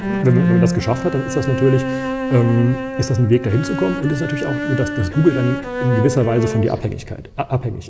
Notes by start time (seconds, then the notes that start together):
0.00 G3
0.25 F3
0.79 C4
3.49 C#4
4.03 D4
5.12 C#4
5.63 B3
6.21 A3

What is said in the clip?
wenn man, wenn man das geschafft hat, dann ist das natürlich, ähm, ist das ein Weg dahin zu kommen und ist natürlich auch, dass, dass Google dann in gewisser Weise von der Abhängigkeit abhängig